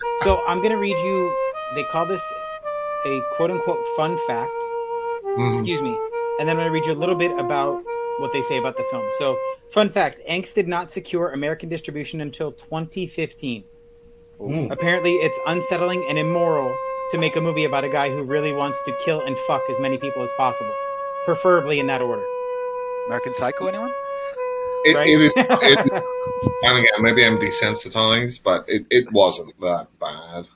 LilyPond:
\new Staff \with { instrumentName = "saxophone" } { \time 4/4 \tempo 4 = 69 ais'4 c''8. dis''4~ dis''16 d''4 | ais'2 g'8 a'8 ais'4 | f'4 ais'4 c''4 ais'4~ | ais'1~ |
ais'4 c''2.~ | c''4 cis''4 c''4 cis''4~ | cis''4 b'2 cis''4 | b'2. ais'4 | }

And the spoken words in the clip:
so I'm going to read you. They call this a quote unquote fun fact. Mhm. Excuse me. And then I'm going to read you a little bit about what they say about the film. So, fun fact: Angst did not secure American distribution until 2015. Mm. Apparently, it's unsettling and immoral to make a movie about a guy who really wants to kill and fuck as many people as possible, preferably in that order. American Psycho, anyone? It, Right? it is. It, and again, maybe I'm desensitized, but it, it wasn't that bad.